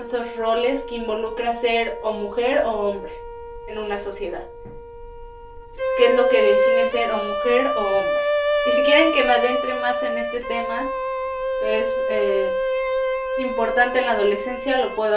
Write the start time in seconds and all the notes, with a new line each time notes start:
0.00 A#4
5.77 C5
6.92 D5
10.42 C5